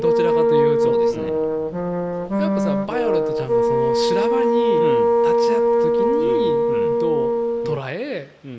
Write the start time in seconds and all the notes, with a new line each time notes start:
0.00 A#3
1.13 D#3
1.71 F3
2.28 G3
2.88 D#3
3.46 A#3